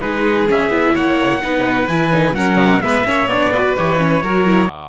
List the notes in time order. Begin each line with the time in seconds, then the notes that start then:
0.00 G#3 D#4 G#4 B4
0.47 C#4 E5
0.69 B3 E4
0.94 A#3 C#5 F#5
1.41 B3 D#4 B4
1.87 E3 E4 G#5
2.11 D#4
2.32 F#3 C#4 A#4 F#5
2.80 G#3 B3 B4 E5
3.04 A#3 C#4 C#5
3.27 B3 D4 D5
3.52 F#4 B4
3.76 E3 G4 C#5
3.98 C#4
4.22 F#3 F#4 A#4
4.46 E4